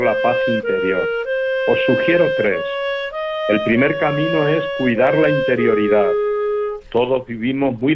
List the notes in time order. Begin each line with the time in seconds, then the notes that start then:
0.00 C5
0.63 A#4
1.25 C5
2.50 C#5
3.11 D#5
3.73 C#5
4.95 C5
5.56 G#4